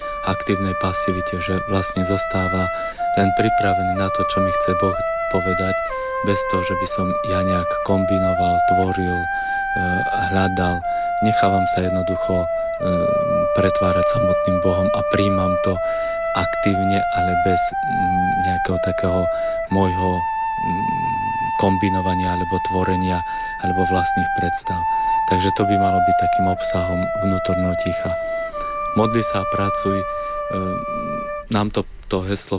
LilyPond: \new Staff \with { instrumentName = "flute" } { \time 4/4 \tempo 4 = 61 d''2 e''4 f''4 | d''4 e''4 c''4 d''4 | e''8 f''8 g''2 f''4 | e''4 d''2. |
e''4 f''4 g''4 e''4 | a''1 | g''4 a''4 f''4 e''4~ | e''4 d''2. | }